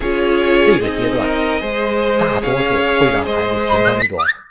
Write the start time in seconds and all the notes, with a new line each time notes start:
0.00 C#4 F4 G#4 C#5
0.80 C4 D#4 D#5
1.21 A#4
1.59 G#3 G#4 C5
2.41 C#4 C#5 F5
3.24 G#3 C5 D#5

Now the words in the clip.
这个阶段。大多数会让孩子形成一种